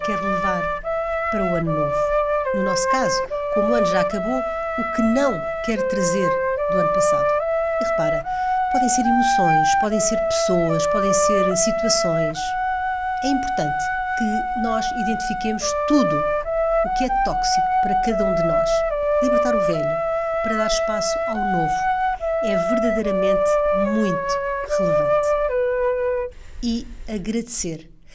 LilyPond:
\new Staff \with { instrumentName = "flute" } { \time 4/4 \tempo 4 = 73 d''4 e''4 d''4 c''4 | d''4 e''2 c''4 | d''4 e''4 fis''4 g''4 | e''4 d''4 e''4 fis''4~ |
fis''2. d''4 | e''8 fis''16 g''16 fis''4 e''4 d''4 | e''2 fis''4 e''4 | d''4 cis''4 d''4 b'4 | }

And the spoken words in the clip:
quero levar para o ano novo. No nosso caso, como o ano já acabou, o que não quero trazer do ano passado. E repara, podem ser emoções, podem ser pessoas, podem ser situações. É importante que nós identifiquemos tudo o que é tóxico para cada um de nós. Libertar o velho para dar espaço ao novo é verdadeiramente muito relevante. E agradecer.